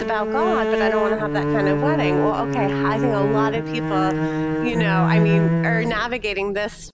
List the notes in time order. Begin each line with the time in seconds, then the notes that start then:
0.00 A3
1.18 D3
2.35 C#3
3.55 D#3
4.73 E3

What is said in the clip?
about God, but I don't want to have that kind of wedding. Well, okay, I think a lot of people, you know, I mean, are navigating this